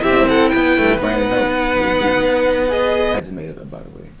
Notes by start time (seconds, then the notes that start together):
0.00 C4 E4 G4 E5
0.28 A4 F#5
0.48 B3 B4 G5
0.77 A3
0.97 B3 D#4 F#5
2.68 G#4 D#5